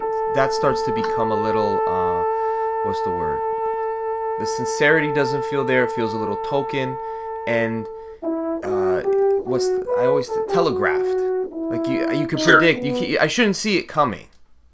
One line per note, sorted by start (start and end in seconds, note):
0.00 8.19 A4
8.22 8.63 E4
8.64 9.03 F#4
9.03 9.44 G4
9.45 9.86 F#4
9.86 10.27 B4
10.28 10.48 A4
10.48 10.67 G4
10.67 11.50 F#4
11.51 12.32 E4
12.32 12.73 D#4
12.74 13.15 B3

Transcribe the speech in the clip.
that starts to become a little uh what's the word the sincerity doesn't feel there. It feels a little token, and uh, what's the, I always telegraphed. Like you, you could sure. predict. You, can, I shouldn't see it coming.